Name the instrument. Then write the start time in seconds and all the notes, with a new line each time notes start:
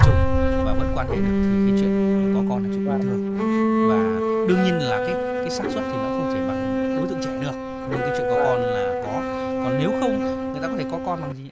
double bass
0.00 C4
1.13 G3
3.39 A3
4.52 B3
5.66 C4
7.95 B3
9.06 C4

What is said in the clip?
trùng và vẫn quan hệ được thì cái chuyện có con là chuyện vâng. bình thường và đương nhiên là cái cái xác suất thì nó không thể bằng đối tượng trẻ được nhưng cái chuyện có vâng. con là có. Còn nếu không người ta có thể có con bằng gì?